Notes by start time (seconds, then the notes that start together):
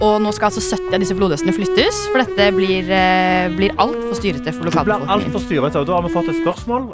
0.00 G#4
0.48 F#4
1.38 E4
1.58 F#4
1.85 G#4
2.27 F#4
2.73 D#4
3.77 A#3
4.26 B3
6.06 E4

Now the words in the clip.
Og nå skal altså 70 av disse flodhestene flyttes, for dette blir, eh, blir altfor styrete for lokalbefolkningen. altfor styrete. Og da har vi fått et spørsmål.